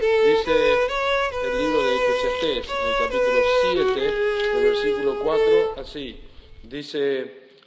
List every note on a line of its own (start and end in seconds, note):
0.00 0.44 A4
0.44 0.88 B4
0.88 1.31 C#5
1.31 2.63 B4
2.67 3.09 C#5
3.09 3.75 B4
3.75 3.97 F#4
3.99 5.30 G#4
5.30 5.74 A4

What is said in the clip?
Dice el libro de Eclesiastés, en el capítulo 7, el versículo 4, así, dice,